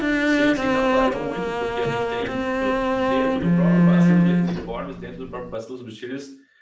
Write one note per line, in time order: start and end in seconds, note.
0.00 0.56 D4
0.56 1.12 C4
1.12 2.25 A#3
2.26 3.40 C4
3.42 4.55 F3